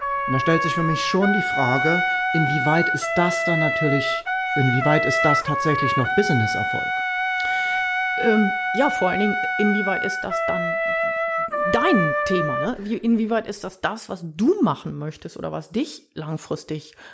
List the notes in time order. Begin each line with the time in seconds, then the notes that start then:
0.00 C#5
1.20 F#5
3.00 E5
4.25 F#5
4.80 E5
5.44 C#5
6.04 F#5
10.29 E5
11.50 D5